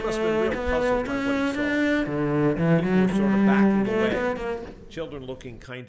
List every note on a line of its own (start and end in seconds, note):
0.00 0.51 A3
0.54 1.05 B3
1.06 1.54 C#4
1.54 2.05 D4
2.06 2.57 D3
2.58 2.83 E3
2.83 3.08 F#3
3.11 3.85 G3
3.85 4.11 A3
4.12 4.36 B3
4.36 4.62 A#3